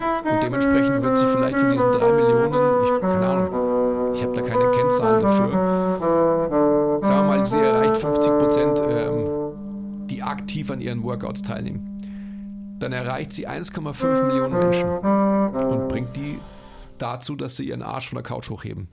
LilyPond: \new Staff \with { instrumentName = "bassoon" } { \time 4/4 \tempo 4 = 120 e'8 dis'8 cis'4 c'4 cis'8 b8 | ais4 b4 fis4 b,4~ | b,4 b4 a8 g8 fis4 | e4 d4 g4 a4 |
d2. g4~ | g1~ | g1 | c'4 f4 g4 c4 | }